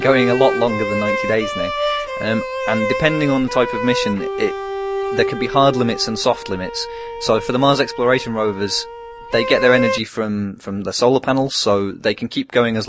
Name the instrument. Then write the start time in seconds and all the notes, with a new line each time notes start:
violin
0.00 G4
0.67 C5
1.39 D5
2.06 C5
3.47 B4
4.17 G4
6.23 A#4
9.31 C5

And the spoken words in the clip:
going a lot longer than 90 days now. Um, and depending on the type of mission, it, there could be hard limits and soft limits. So for the Mars exploration rovers, they get their energy from, from the solar panels, so they can keep going as